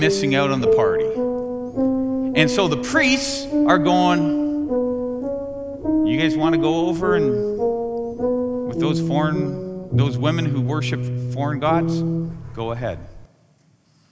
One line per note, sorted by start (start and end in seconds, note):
0.00 0.58 G3
0.62 1.15 A3
1.15 1.73 B3
1.76 2.32 C4
2.32 2.91 B3
2.93 3.50 C#4
3.50 4.66 D4
4.68 5.21 B3
5.21 5.79 C#4
5.83 6.41 D#4
6.41 6.99 E4
7.01 7.58 G#3
7.58 8.16 A#3
8.18 8.74 B3
8.74 9.32 E3
9.32 9.91 F#3
9.91 11.66 B2
11.67 12.25 E3